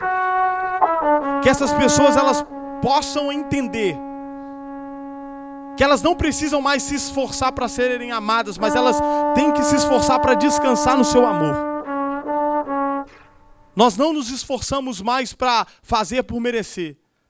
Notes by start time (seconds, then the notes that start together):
0.01 F#4
0.82 E4
1.02 D4
1.21 C#4
1.65 D4
2.45 C#4
8.59 D4
11.84 C#4
12.25 D4
12.65 C#4